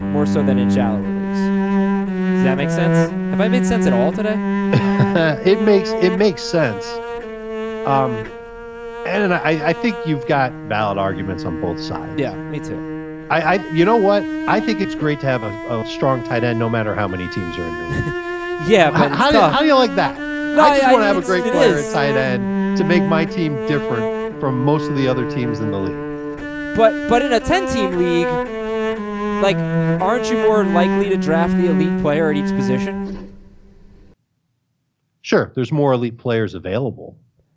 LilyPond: \new Staff \with { instrumentName = "cello" } { \time 4/4 \tempo 4 = 58 g,4 g4 fis8 e8 fis4 | g4 a4 ais4 a4 | ais2 dis2~ | dis4 dis'4. e'4.~ |
e'8 f'2 cis'4 d'8 | cis'8 b8 a8 g4 a4 d8~ | d4. d'4 c'8 b8 a8 | gis8 e8 a8 g8 fis4 g4 | }